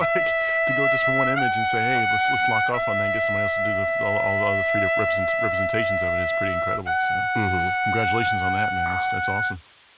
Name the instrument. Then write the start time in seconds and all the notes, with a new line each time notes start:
trumpet
0.00 E5
1.35 F#5
2.73 E5
6.85 F#5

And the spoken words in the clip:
it's like to go just from one image and say, "Hey, let's let's lock off on that and get somebody else to do the all, all the other three different represent, representations of it is pretty incredible." So, Mm-hmm. congratulations on that, man. That's that's awesome.